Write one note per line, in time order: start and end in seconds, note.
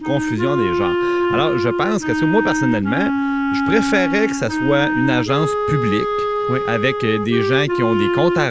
0.00 0.36 D#4
0.36 1.99 F4
1.99 2.80 D#4
2.82 4.44 C#4
4.46 5.25 D#4
5.25 7.28 G#4
7.29 7.66 G4
7.66 8.47 F4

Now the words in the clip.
confusion des genres. Alors, je pense que moi, personnellement, je préférais que ça soit une agence publique avec euh, des gens qui ont des comptes à